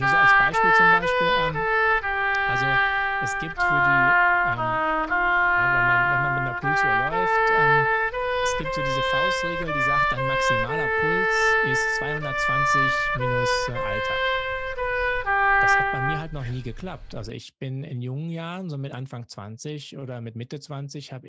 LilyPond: \new Staff \with { instrumentName = "oboe" } { \time 4/4 \tempo 4 = 118 g'4 a'4 b'4 a'4 | g'2. f'4~ | f'4 dis'4 f'2~ | f'4 g'4 a'2 |
b'4 c''2 d''4 | c''4 a'2. | d''2 b'4 c''4~ | c''4 b'4 g'2 | }